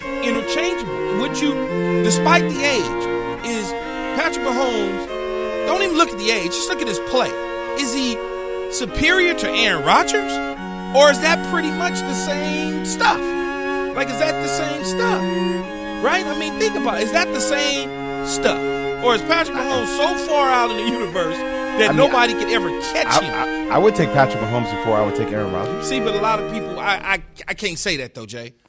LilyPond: <<
  \new Staff \with { instrumentName = "violin" } { \time 4/4 \tempo 4 = 71 cis''4 c''2 ais'4 | f''2 dis''4 cis''4~ | cis''2~ cis''8 dis''4 f''8~ | f''8 fis''2. gis''8~ |
gis''8 f''4 ais''4 gis''4.~ | gis''8 fis''8 f''2 gis''4 | ais''4 gis''2 g''4 | f''2 dis''2 | }
  \new Staff \with { instrumentName = "violin" } { \time 4/4 c''8 ais'4. a'4 f'4 | ais'2 c''4 ais'4~ | ais'2~ ais'8 gis'4.~ | gis'8 ais'2. cis''8~ |
cis''1 | c''4 gis'2 cis''4~ | cis''4 c''4 ais'2 | c''4 ais'8 gis'8 g'2 | }
  \new Staff \with { instrumentName = "viola" } { \time 4/4 cis'8 f'8 fis'8 c'8 f'8 dis'8 cis'4~ | cis'8 dis'8 f'4 fis'8 f'4.~ | f'4. fis'4 dis'4 cis'8~ | cis'2. dis'8 f'8 |
fis'8 gis'4 fis'8 f'8 dis'4 cis'8 | dis'4 cis'4. dis'8 f'4~ | f'4 dis'4 f'4 dis'4~ | dis'4 d'4 ais2 | }
  \new Staff \with { instrumentName = "cello" } { \time 4/4 ais4 dis4 f4 ais,4 | ais8 c'8 cis'4 a4 ais4~ | ais2~ ais8 c'4 cis'8~ | cis'8 fis2. cis'8~ |
cis'8 cis4 fis4 gis4.~ | gis4 cis2 cis'4 | ais4 c'4 cis'4 dis'4 | gis4 ais4 dis2 | }
>>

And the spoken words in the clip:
interchangeable. Would you, despite the age, is Patrick Mahomes don't even look at the age. Just look at his play. Is he superior to Aaron Rodgers? Or is that pretty much the same stuff? Like, is that the same stuff? Right? I mean, think about it. Is that the same stuff? Or is Patrick Mahomes I, so far out in the universe that I mean, nobody I, could ever catch him? I, would take Patrick Mahomes before I would take Aaron Rodgers. See, but a lot of people, I, I, I can't say that though, Jay.